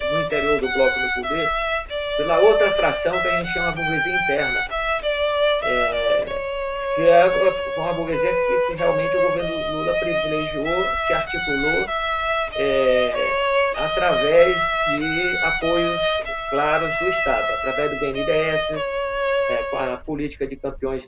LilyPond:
\new Staff \with { instrumentName = "violin" } { \time 4/4 \tempo 4 = 96 d''8 e''8 fis''4 e''4 d''4~ | d''4 e''8 fis''8 g''4 fis''8 e''8 | d''4 e''8 d''8 cis''2~ | cis''4 b'4 cis''4 dis''4~ |
dis''4 e''4 fis''4 e''4 | dis''4 cis''4 dis''4 e''4 | fis''4 dis''4 e''2~ | e''4 dis''4 cis''2 | }